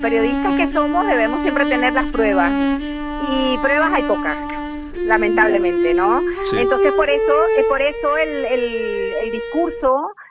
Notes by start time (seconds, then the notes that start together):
0.00 C#4
0.72 D4
2.14 C#4
2.79 D4
4.95 F4
6.35 G4
7.07 A4
7.74 A#4